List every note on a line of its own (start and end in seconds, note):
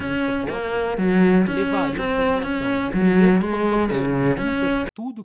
0.00 0.47 C#4
0.49 0.97 A#3
0.97 1.46 F#3
1.46 1.95 C#4
1.97 2.42 C4
2.42 2.91 C#4
2.93 3.41 F#3
3.41 3.90 G#3
3.90 4.37 C#3
4.37 4.86 C#4